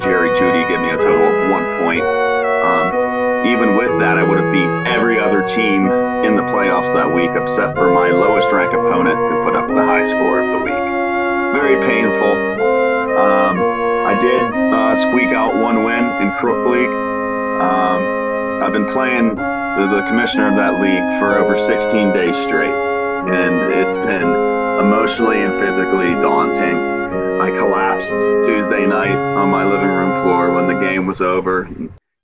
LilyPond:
<<
  \new Staff \with { instrumentName = "trumpet" } { \time 4/4 \tempo 4 = 62 dis''4 e''4 fis''8 e''8 dis''4 | cis''2 dis''2 | f''4 cis''4 dis''4 f''4 | dis''4 f''8 dis''8 cis''4 dis''4 |
f''4 dis''2. | f''8 fis''8 gis''4 fis''4 f''4 | dis''8 f''16 fis''16 f''4 fis''4 f''4 | dis''2 f''2 | }
  \new Staff \with { instrumentName = "horn" } { \time 4/4 b'2 cis''4 b'4~ | b'4 ais'4 b'2 | c''4 ais'4 gis'8 fis'8 f'4 | ais'4 c''4 ais'4 gis'4~ |
gis'1~ | gis'2 c''4 gis'4 | ais'4 gis'4 fis'4 f'4 | ais'4 gis'2. | }
  \new Staff \with { instrumentName = "trombone" } { \time 4/4 fis'4 gis'4 fis'2 | gis'4 fis'2. | f'2 dis'4 cis'4~ | cis'4 c'4 f'4 dis'4 |
cis'4 c'2. | cis'4 dis'2 cis'4~ | cis'4 c'4 cis'2~ | cis'4 c'4 cis'4 c'4 | }
  \new Staff \with { instrumentName = "tuba" } { \time 4/4 b4 gis4 ais4 b4 | e4 fis4 b2 | a4 ais4 c'4 cis'4 | g4 a4 ais4 c'4 |
cis'4 gis2. | cis'4 c'4 gis4 cis'4 | fis4 gis4 ais4 gis4 | fis4 gis4 cis2 | }
>>